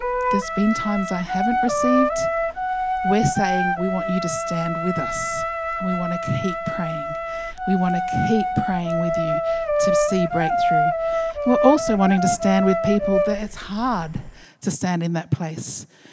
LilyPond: \new Staff \with { instrumentName = "flute" } { \time 4/4 \tempo 4 = 143 b'4 e''2 fis''4 | d''4 e''4 fis''2 | g''4 e''2.~ | e''1~ |
e''2 fis''2~ | fis''4 e''2 d''4 | e''8 f''16 g''16 f''4 e''4 d''4 | e''8 f''16 g''16 f''8 e''4. d''4 | }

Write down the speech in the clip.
There's been times I haven't received, we're saying we want you to stand with us and we want to keep praying. We want to keep praying with you to see breakthrough. And we're also wanting to stand with people that it's hard to stand in that place